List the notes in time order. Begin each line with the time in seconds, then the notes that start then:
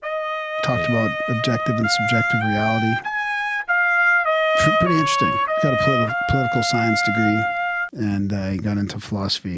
0.02 D#5
1.83 F5
2.40 G5
3.03 G#5
3.67 F5
4.25 D#5
4.85 C#5
5.47 D#5
6.08 F5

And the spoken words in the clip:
Talked Yeah. about objective and subjective reality. Pr- pretty interesting. He's got a politi- political science degree, and uh, he got into philosophy.